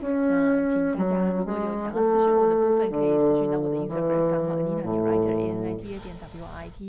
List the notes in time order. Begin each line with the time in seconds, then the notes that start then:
0.00 C#4
0.96 F#3
1.45 G#3
1.93 A3
2.89 D3
3.88 E3
4.83 A2